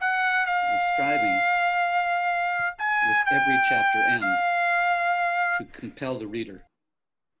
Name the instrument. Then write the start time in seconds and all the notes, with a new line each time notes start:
trumpet
0.00 F#5
0.46 F5
2.78 G#5
3.25 G5
4.20 F5